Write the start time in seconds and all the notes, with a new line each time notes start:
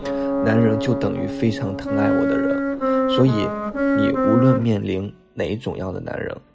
0.00 C#3
1.84 C#4
2.79 C4
3.25 G#3
3.73 C#4
4.13 C4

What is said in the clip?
男人就等于非常疼爱我的人。所以，你无论面临哪种样的男人。